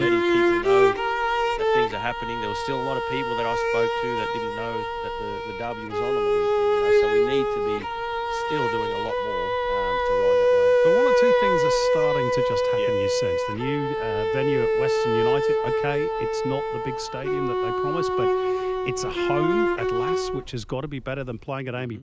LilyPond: \new Staff \with { instrumentName = "violin" } { \time 4/4 \tempo 4 = 94 f'4 g'8 ais'4 a'8 ais'4~ | ais'1~ | ais'4~ ais'16 gis'2~ gis'8.~ | gis'16 ais'2 b'4.~ b'16~ |
b'1~ | b'4~ b'16 a'2~ a'8.~ | a'2. fis'4~ | fis'2 f'4 fis'4 | }